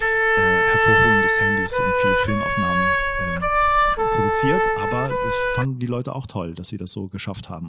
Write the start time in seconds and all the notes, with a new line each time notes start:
0.00 A4
1.71 B4
2.26 C#5
3.40 D5
3.97 A4
5.09 B4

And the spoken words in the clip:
äh, Hervorholen des Handys und viele Filmaufnahmen ähm, produziert. Aber es fanden die Leute auch toll, dass sie das so geschafft haben.